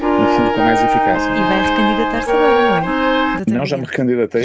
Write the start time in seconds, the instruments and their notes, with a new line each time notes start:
0.00 bassoon D4, clarinet F4, oboe A#4, flute G#5
0.53 bassoon D#4, clarinet D#4, flute G5
1.11 bassoon G#3, oboe C5, flute G#5
2.25 bassoon A#3, clarinet A#4, oboe C#5, flute G5
2.81 bassoon C4, clarinet D#4, oboe C5, flute G#5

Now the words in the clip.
no fundo com mais eficácia. E é? vai recandidatar-se agora, não é? Não, já me recandidatei.